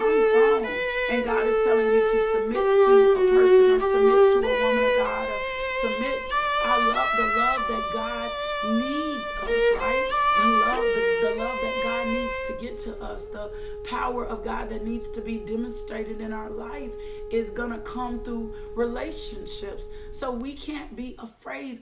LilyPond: \new Staff \with { instrumentName = "viola" } { \time 4/4 \tempo 4 = 95 a'4 b'4 a'2 | g'4 fis'4 g'4 b'4 | c''2 d''4 e''4 | d''2. ais'8 c''8 |
d''4 ais'4 c''2 | gis'1~ | gis'1~ | gis'1 | }